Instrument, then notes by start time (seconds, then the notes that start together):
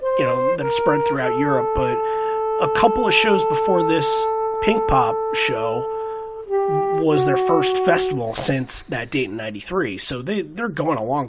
saxophone
0.00 C5
0.58 A#4
1.19 A4
6.45 G4
7.05 F#4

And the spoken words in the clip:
you know that spread throughout Europe. But a couple of shows before this Pink Pop show was their first festival since that date in 93 so they, they're going a long